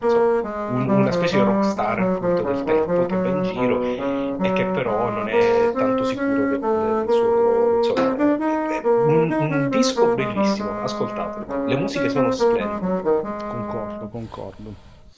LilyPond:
\new Staff \with { instrumentName = "bassoon" } { \time 4/4 \tempo 4 = 136 ais4 gis4 g8 f8 g4 | gis8 fis8 f8 cis8 dis8 f8 fis4 | b,4 cis4 fis4 gis4 | ais4 c'4 cis'4 a4 |
ais2 c'8 d'8 dis'4 | ais4 dis'8 cis'8 c'8 ais8 gis8 g8 | gis2 cis4 cis'8 c'8 | ais8 gis8 fis8 dis8 gis2 | }